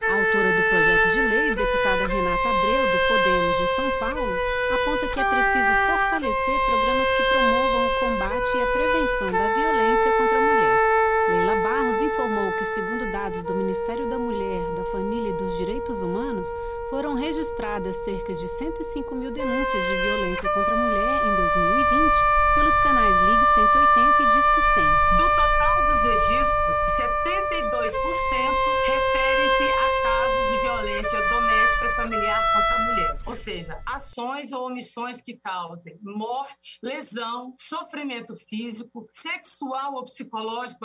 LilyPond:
\new Staff \with { instrumentName = "oboe" } { \time 4/4 \tempo 4 = 58 a'4. b'8 c''2 | b'4 g'4 c''2 | b'4 a'2.~ | a'4 ais'2.~ |
ais'2~ ais'8. c''4 d''16~ | d''1~ | d''2. c''4~ | c''2 d''4 e''4 | }